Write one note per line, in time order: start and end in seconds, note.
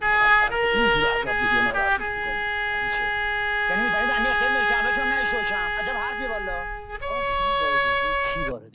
0.01 0.50 G#4
0.50 1.25 A#4
1.25 1.73 G#4
1.73 1.98 G4
1.99 6.99 G#4
7.01 8.51 C#5